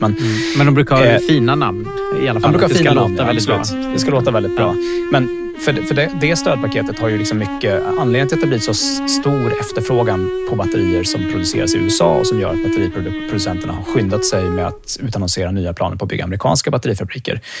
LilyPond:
\new Staff \with { instrumentName = "viola" } { \time 4/4 \tempo 4 = 130 e'2 f'2 | g'4 f'2 dis'8 d'8 | c'4 f'2. | dis'4 cis'2 dis'4 |
cis'8 fis'4. e'8 dis'8 cis'4 | gis'4 fis'2 e'4 | dis'4 e'4 fis'4 e'4 | dis'2 e'8 fis'8 gis'4 | }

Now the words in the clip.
Men, mm. men de brukar ha eh, fina namn i alla fall. De brukar ska fina låta namn, väldigt absolut. bra. Det ska låta väldigt bra. Ja. Men för, för det, det, stödpaketet har ju liksom mycket, anledningen till att det blivit så stor efterfrågan på batterier som produceras i USA och som gör att batteriproducenterna har skyndat sig med att utannonsera nya planer på att bygga amerikanska batterifabriker.